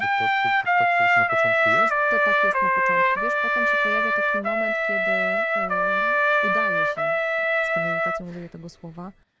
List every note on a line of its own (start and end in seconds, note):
0.00 0.63 G5
0.65 1.29 F5
1.29 1.90 E5
1.90 2.53 D5
2.53 3.16 C5
3.16 4.42 D5
4.44 5.69 E5
5.69 6.95 D5
6.96 8.22 E5